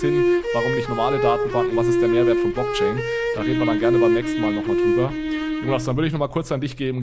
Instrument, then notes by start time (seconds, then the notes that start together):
viola
0.00 F4
0.43 A#4
0.85 G#4
1.50 F#4
1.69 F4
2.55 G#4
2.97 A#4
3.38 D#4
3.80 F4
4.20 D#4
4.65 F4
5.09 D#4